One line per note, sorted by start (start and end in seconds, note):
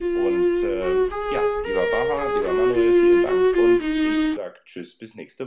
0.00 0.81 F4
0.81 1.09 F#4
1.11 1.64 G#4
1.64 2.18 A#4
2.18 2.45 G#4
2.46 2.74 F#4
2.74 3.27 F4
3.27 3.53 F#4
3.53 3.80 F4
3.80 4.34 D#4